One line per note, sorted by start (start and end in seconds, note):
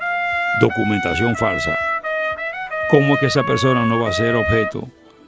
0.00 0.67 F5
0.69 1.34 F#5
1.34 2.01 E5
2.03 2.36 D#5
2.37 2.52 E5
2.52 2.69 F#5
2.70 3.35 D#5
3.35 4.02 C#5
4.04 4.72 D#5